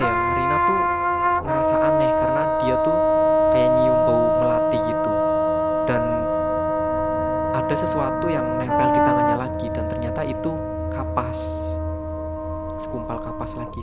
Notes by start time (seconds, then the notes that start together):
0.00 F4
1.46 D#4
8.67 D4
9.39 D#4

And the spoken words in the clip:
ya? Rina tuh ngerasa aneh karena dia tuh kayak nyium bau melati gitu. Dan ada sesuatu yang nempel di tangannya lagi dan ternyata itu kapas sekumpal kapas lagi.